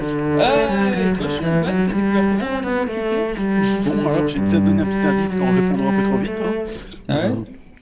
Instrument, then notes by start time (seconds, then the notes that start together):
cello
0.00 D3
0.46 A3
0.68 G3
0.94 F#3
1.18 D3
1.42 E3
1.66 F#3
1.92 G3
2.40 C4
2.63 B3
2.87 A3
3.37 G3
3.87 D3
4.36 G2
4.82 G3
5.30 F#3
5.75 G3
6.26 A3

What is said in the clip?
Euh, et toi, Shonen Gwan, t'as découvert comment Dragon Ball GT Bon, alors j'ai déjà donné un petit indice en répondant un peu trop vite. Hein. Ouais. Euh,